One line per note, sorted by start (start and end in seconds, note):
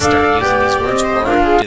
0.00 0.40 D4
0.00 0.41 A4
0.00 1.03 D5
0.00 0.40 F5
0.40 0.83 B3
0.40 1.24 G4
0.40 0.81 G5
0.83 1.24 C4
0.83 1.24 D#5
1.03 1.24 C5
1.24 1.62 D4
1.24 1.62 F4
1.24 1.43 A#4
1.24 1.62 F5
1.43 1.62 G#4